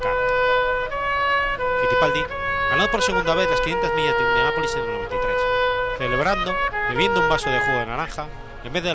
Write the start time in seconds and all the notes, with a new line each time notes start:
0.00 B4
0.89 C#5
1.58 B4
2.29 C#5
2.98 B4
3.11 A#4
3.24 B4
3.70 A#4
5.10 B4
5.99 C#5
6.27 D#5
6.47 C#5
6.72 G#4
6.94 A#4
7.41 G#4